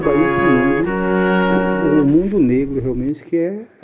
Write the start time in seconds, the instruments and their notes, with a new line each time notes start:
0.00 cello C#3, horn F4, trumpet G#4, oboe C#5
0.84 cello F#3, horn C#4, trumpet F#4, oboe A#4